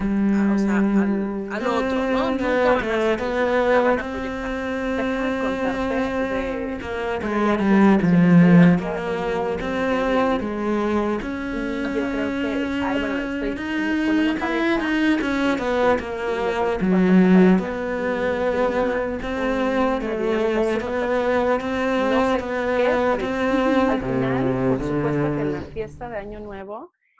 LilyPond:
\new Staff \with { instrumentName = "cello" } { \time 4/4 \tempo 4 = 75 g2 c'4 b8 a8 | b4 c'2.~ | c'8 ais8 gis8 g8 f4 ais4 | c'4 gis4 cis'2~ |
cis'4 dis'4 e'8 dis'8 cis'8 b8 | ais4 fis4 b2 | c'4 a4 b4 c'4 | b4 c'4 c4 d4 | }